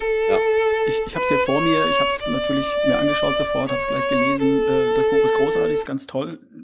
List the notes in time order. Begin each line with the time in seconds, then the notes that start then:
0.00 A4
1.13 B4
1.45 C#5
2.20 D5
3.66 C#5
4.38 A4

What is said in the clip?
ja. Ich, ich habe es hier vor mir, ich habe es natürlich mir angeschaut sofort, habe es gleich gelesen. Äh, das Buch ist großartig, ist ganz toll.